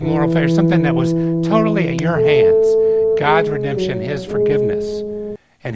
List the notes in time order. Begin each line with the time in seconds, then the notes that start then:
0.01 E3
2.13 A3
3.21 G#3
3.74 F#3
4.29 G#3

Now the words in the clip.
moral failure, something that was totally at your hands, God's redemption, His forgiveness, and